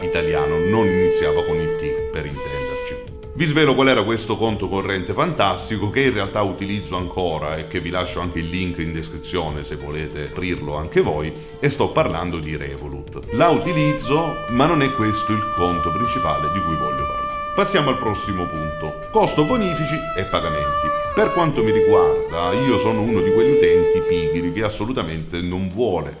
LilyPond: \new Staff \with { instrumentName = "viola" } { \time 4/4 \tempo 4 = 78 a'2. b'4 | a'1~ | a'1~ | a'1~ |
a'4~ a'16 ais'8 c''8 d''4.~ d''16~ | d''1~ | d''4 e''4. d''4 cis''8 | a'4 b'4 a'2 | }